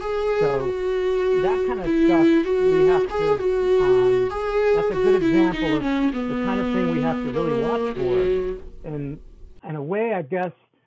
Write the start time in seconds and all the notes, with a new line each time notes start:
0.00 G#4
0.59 F#4
1.85 E4
2.44 F#4
3.10 G#4
3.38 F#4
4.30 G#4
4.92 F#4
5.21 E4
5.52 D#4
5.81 C#4
6.13 B3
7.34 A#3
7.95 F#3